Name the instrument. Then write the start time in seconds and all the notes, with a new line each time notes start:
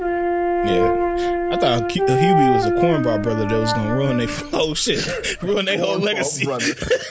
flute
0.00 F4
1.97 G4
2.61 F4
2.93 D#4
3.24 D4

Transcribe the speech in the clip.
Yeah. I thought Q- uh, Hubie was a cornball brother that was gonna ruin their whole shit, ruin their whole Cornball legacy.